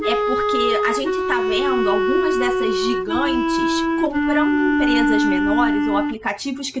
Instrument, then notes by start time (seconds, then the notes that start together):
clarinet
0.00 G#4
1.03 F#4
3.06 E4
4.10 D4